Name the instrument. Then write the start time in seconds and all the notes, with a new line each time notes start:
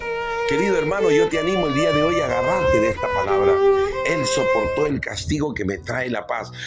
violin
0.00 A#4
0.98 A4
1.33 D5
2.29 C5
2.96 B4
3.27 G4
3.91 C5